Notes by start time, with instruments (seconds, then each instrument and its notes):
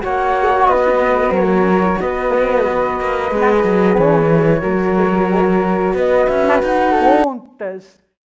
0.00 cello A#3, horn F#4, flute C#5 F#5
0.66 cello B3, flute B4 D#5
1.30 cello F#3, flute A#4 C#5
2.00 cello B3, flute B4 D#5
3.00 cello A#3
3.30 cello G#3, horn G#4
3.63 cello F#3
3.98 cello E3, flute C#5
4.59 cello F#3, horn F#4, flute A#4
5.93 cello B3, flute B4 D#5
6.27 cello C#4, flute E5
6.62 cello D#4, flute F#5
6.91 flute A4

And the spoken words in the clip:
Que o nosso dinheiro não fique preso nas contas do exterior, nas contas